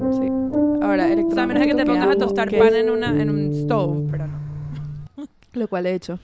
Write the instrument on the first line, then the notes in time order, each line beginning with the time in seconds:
tuba
0.00 C4
0.52 D4
0.99 E4
1.51 D4
2.01 G3
2.54 A3
3.05 D3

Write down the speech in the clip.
Sí. Ahora, O sea, a menos electrodoméstico que te pongas a amo, tostar que pan es- en, una, en un stove, pero no. Lo cual he hecho.